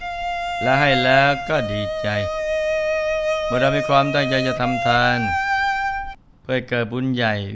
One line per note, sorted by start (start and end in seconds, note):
0.00 1.52 F5
1.52 4.60 D#5
4.61 5.00 F5
5.00 6.15 G5